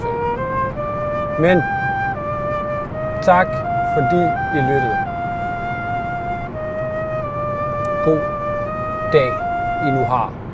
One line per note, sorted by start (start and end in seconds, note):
0.00 0.36 A#4
0.36 0.72 C5
0.75 1.46 D5
1.46 2.14 G5
2.14 2.86 D5
2.90 3.63 D#5
3.63 4.35 F5
4.35 5.05 G5
5.05 6.49 F5
6.51 7.22 D#5
7.22 8.65 D5
8.65 9.37 D#5
9.37 10.10 F5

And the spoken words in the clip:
selv. Men tak, fordi I lyttede. God dag, I nu har.